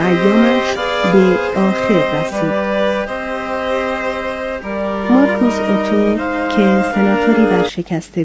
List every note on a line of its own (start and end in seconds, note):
0.00 0.75 C4
0.00 0.76 G4
0.00 0.74 C5
0.00 0.75 D#5
0.74 1.52 B3
0.74 1.53 G#4
0.74 1.12 D5
0.74 1.52 F5
1.16 2.31 C5
1.53 2.30 C4
1.53 5.01 G4
1.53 2.31 D#5
2.30 3.07 G3
2.30 3.07 B4
2.30 3.06 D5
3.06 4.60 C4
3.06 4.60 C5
3.06 4.60 D#5
4.62 6.16 G3
4.62 6.16 A#4
4.62 5.40 D5
5.02 5.37 F4
5.37 6.91 D#4
5.37 6.17 D#5
6.16 6.93 G#3
6.16 6.92 C5
6.16 7.69 F5
6.91 7.69 A#3
6.91 7.68 D4
6.91 7.30 A#4
7.32 7.69 G#4